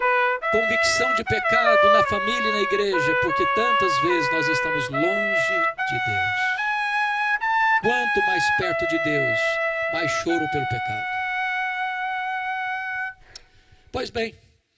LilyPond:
\new Staff \with { instrumentName = "trumpet" } { \time 4/4 \tempo 4 = 146 b'4 e''2 fis''8 e''8 | d''4 cis''2 b'4 | cis''2 b'2 | e''2 fis''2 |
gis''2 a''4 gis''4~ | gis''4 e''2.~ | e''4 fis''2.~ | fis''1 | }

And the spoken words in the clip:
convicção de pecado na família e na igreja, porque tantas vezes nós estamos longe de Deus. Quanto mais perto de Deus, mais choro pelo pecado. Pois bem,